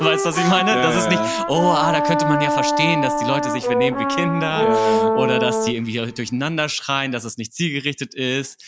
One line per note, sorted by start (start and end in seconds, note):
0.00 0.30 G4
0.34 0.93 F#4
0.93 1.53 E4
1.53 3.61 D4
3.61 3.91 B3
3.92 4.52 C#4
4.55 5.75 A3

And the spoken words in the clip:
Weißt du, was ich meine? Ja, das ist nicht, oh, ah, da könnte man ja verstehen, dass die Leute sich benehmen wie Kinder Ja, ja. oder dass die irgendwie durcheinander schreien, dass es nicht zielgerichtet ist.